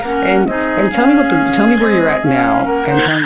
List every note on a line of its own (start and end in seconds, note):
0.00 0.45 A#3
0.00 0.48 C#4
0.00 0.44 A#4
0.00 0.45 F#5
0.45 0.91 C4
0.45 0.92 D#4
0.45 2.64 G#4
0.45 0.89 D#5
0.90 1.79 C#4
0.90 1.76 C#4
0.90 1.78 F5
1.76 2.20 G#3
1.76 2.22 C4
1.76 2.23 D#5
2.22 2.65 C#4
2.22 2.87 C#4
2.22 2.66 F5
2.64 3.08 A#3
2.64 2.86 A#4
2.64 3.08 F#5
2.87 3.08 D#4
2.87 3.08 C5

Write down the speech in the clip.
and and tell me what the tell me where you're at now, and tell me